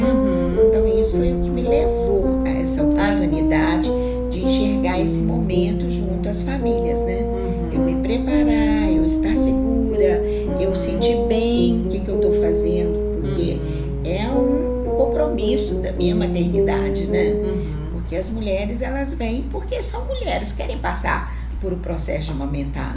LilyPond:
\new Staff \with { instrumentName = "tuba" } { \time 4/4 \tempo 4 = 109 c'4 a4 f4 ais4 | c'4 d'4 dis'4 b4 | c'4 e4 f2 | ais2 c'4 d'4 |
dis'4 c'4 gis4 cis'4 | ais4 f8 fis8 gis2 | cis2 b4 ais4 | gis8 fis8 f4 g4 gis4 | }